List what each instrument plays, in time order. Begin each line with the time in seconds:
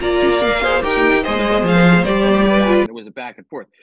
0.00 cello A#3, viola F4, violin D5 A#5
0.40 viola A#4, violin F5
0.62 viola G#4, violin C5
0.82 cello D#4, viola G4, violin A#4 G5
1.22 cello G#3, viola G#4, violin C5 D#5
1.62 cello F3, violin F5
2.04 cello G3, viola G4, violin D5
2.47 violin B4
2.66 viola F4